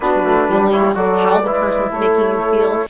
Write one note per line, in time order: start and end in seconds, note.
0.00 0.21 B3
0.00 0.72 D4
0.00 0.48 F#4
0.00 0.70 B4
0.24 0.48 A3
0.48 0.95 G3
0.48 0.96 G4
0.70 0.94 E4
0.70 0.94 C#5
0.94 1.43 F#3
0.94 1.42 F#4
0.94 1.43 A4
0.94 1.90 D5
1.43 1.91 G#3
1.43 2.87 E4
1.43 1.91 B4
1.91 2.87 A3
1.91 2.87 A4
1.91 2.87 C#5